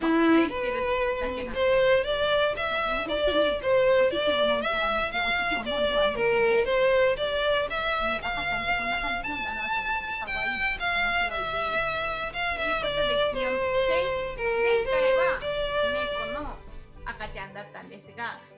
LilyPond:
\new Staff \with { instrumentName = "violin" } { \time 4/4 \tempo 4 = 117 e'4 b'2 c''4 | d''4 e''4 d''4 c''4 | d''4 e''4 f''4 d''4 | ais'4 c''4 d''4 e''4 |
f''2 a''2 | g''4 f''4 e''2 | f''8 e''8 d''4 c''2 | ais'4 c''4 d''2 | }